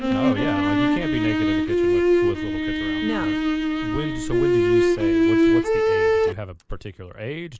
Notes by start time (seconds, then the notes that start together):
0.00 C4
0.35 D4
1.00 D#4
1.67 F4
2.34 D#4
4.30 F4
4.99 E4
5.64 A4